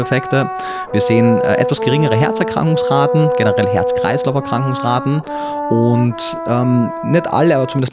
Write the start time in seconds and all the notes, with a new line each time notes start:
0.00 F#4
0.89 B3
1.74 A3
2.61 B3
4.36 C#4
5.23 D4
6.09 E4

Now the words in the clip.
Effekte. Wir sehen äh, etwas geringere Herzerkrankungsraten, generell Herz-Kreislauf-Erkrankungsraten und ähm, nicht alle, aber zumindest